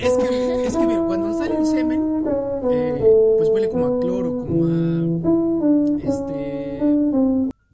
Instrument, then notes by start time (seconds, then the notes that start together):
tuba
0.02 B3
0.73 E4
1.48 D#4
2.25 C#4
2.61 B3
3.00 A3
3.72 B3
4.48 E3
5.24 E4
5.60 D4
6.05 C#4
6.79 D4
7.11 C4